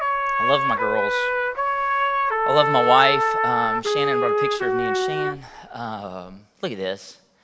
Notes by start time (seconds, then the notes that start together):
0.00 C#5
0.78 B4
1.56 C#5
2.30 A4
3.85 G#4
4.60 F#4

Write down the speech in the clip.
I love my girls. I love my wife. Um, Shannon brought a picture of me and Shan. Um, look at this.